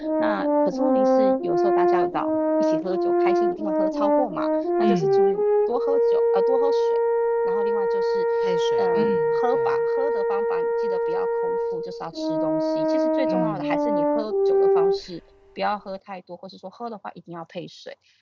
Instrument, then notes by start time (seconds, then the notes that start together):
horn
0.00 D#4
0.37 D4
0.70 C4
1.39 F4
2.12 D#4
2.84 F4
3.58 D#4
3.92 D4
4.29 D#4
4.63 F4
4.98 G4
5.33 G#4
5.71 A#4
12.13 D#4
13.56 D4
14.28 G4